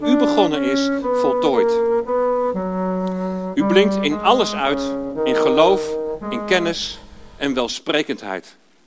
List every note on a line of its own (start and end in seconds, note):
0.00 0.51 D4
0.51 1.01 C#4
1.01 1.51 B3
1.51 2.02 A#3
2.05 2.53 B3
2.53 3.56 F#3
3.58 4.08 G3
4.08 4.60 G#3
4.64 5.14 C#3
5.14 6.17 D#3
6.20 6.72 G#3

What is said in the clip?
u begonnen is, voltooit. U blinkt in alles uit, in geloof, in kennis en welsprekendheid.